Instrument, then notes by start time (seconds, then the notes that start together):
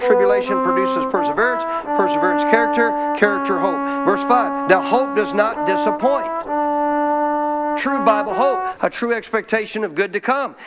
trombone
0.00 B3
0.44 C4
1.13 D4
1.38 E4
1.84 D4
3.21 C#4
5.55 D4
5.99 E4
6.46 D4
7.83 C#4
8.29 F#4